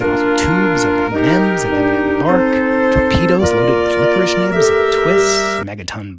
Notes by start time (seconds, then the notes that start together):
0.00 A#3 D4 F4 A#4
1.11 D#4 G4
1.71 D4
2.26 C4 A4 C5
3.38 A#3 F4 A#4 D5
4.51 A3 G4 E5
5.09 G3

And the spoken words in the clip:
and also tubes of M&Ms and M&M bark, torpedoes loaded with licorice nibs and twists, megaton